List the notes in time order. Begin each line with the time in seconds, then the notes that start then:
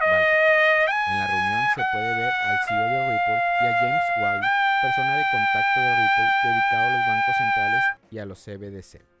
0.00 D#5
0.87 G#5
1.77 F#5
2.67 F5
4.41 G5